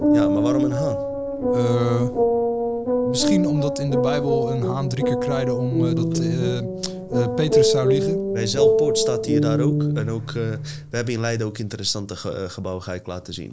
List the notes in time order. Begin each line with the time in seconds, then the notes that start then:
0.00 D4
0.69 C#4
1.42 B3
2.14 A#3
2.85 B3
3.19 D4
3.54 C#4
3.91 B3
4.26 A#3
4.60 F#3
5.00 B3
5.71 E3
6.39 F#3
7.12 B3
7.50 A3
7.82 G3
8.56 A3
9.25 D3